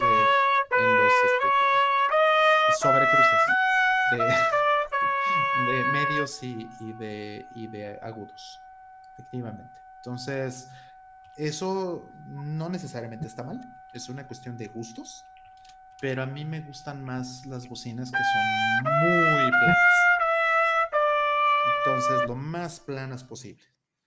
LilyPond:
\new Staff \with { instrumentName = "trumpet" } { \time 4/4 \tempo 4 = 86 cis''4 b'4 cis''4 dis''4 | e''4 fis''4 e''8 d''8 cis''4~ | cis''4 fis''2.~ | fis''1~ |
fis''1~ | fis''1~ | fis''2 g''4 e''4 | f''4 e''4 d''2 | }